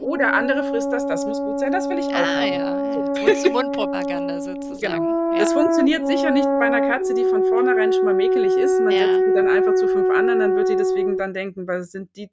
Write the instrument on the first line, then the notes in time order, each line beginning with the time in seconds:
horn
0.00 C#4
4.83 E4
5.91 C#4
6.96 F#4